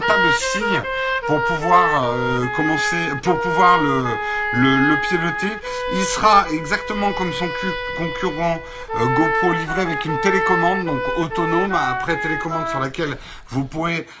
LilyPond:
\new Staff \with { instrumentName = "oboe" } { \time 4/4 \tempo 4 = 149 ais'4 c''8 ais'8 c''4 ais'4 | a'4 ais'4 gis'2 | ais'2 gis'2~ | gis'2 b'4. a'8 |
b'1~ | b'2 a'2 | fis'8 gis'8 a'2 b'4 | a'4 fis'4 gis'4 e'4 | }